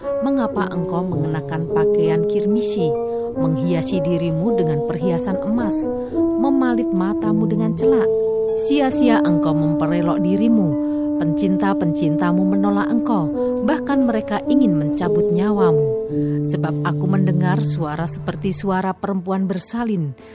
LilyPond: \new Staff \with { instrumentName = "tuba" } { \time 4/4 \tempo 4 = 108 cis'4 fis4 cis4 gis4~ | gis4 ais4 c'4 cis'4 | ais4 b8 cis'8 dis'8 b8 e'4~ | e'4 e4 a2 |
d'1~ | d'1 | b4 cis'4 d'4 gis4 | a4 d2. | }